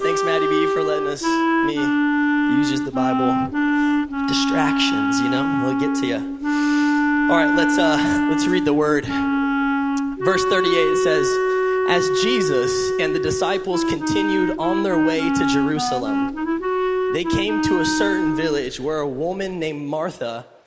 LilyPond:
\new Staff \with { instrumentName = "clarinet" } { \time 4/4 \tempo 4 = 103 g'2 e'4 d'4~ | d'4 c'4 d'4 cis'4~ | cis'2. d'4~ | d'2.~ d'8 cis'8~ |
cis'4. fis'2~ fis'8~ | fis'2.~ fis'8 e'8 | dis'4 e'8 dis'8 cis'4 b8 cis'8 | dis'16 e'16 fis'4 e'8 dis'2 | }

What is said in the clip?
Thanks, Matty B, for letting us, me, uses the Bible. Distractions, you know, we'll get to you. All right, let's, uh, let's read the word. Verse 38 it says, As Jesus and the disciples continued on their way to Jerusalem, they came to a certain village where a woman named Martha